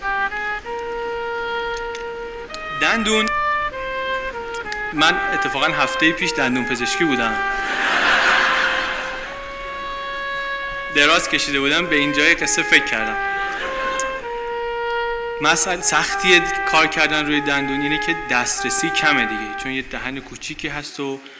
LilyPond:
\new Staff \with { instrumentName = "oboe" } { \time 4/4 \tempo 4 = 97 g'8 gis'8 ais'2. | dis''4 d''4 c''4 ais'8 gis'8 | g'4 c''4 ais'8 gis'8 g'4~ | g'4 c''2 cis''4~ |
cis''2. c''4 | gis'4 g'4 c''4 ais'4~ | ais'4. gis'8 g'2 | gis'2 g'2 | }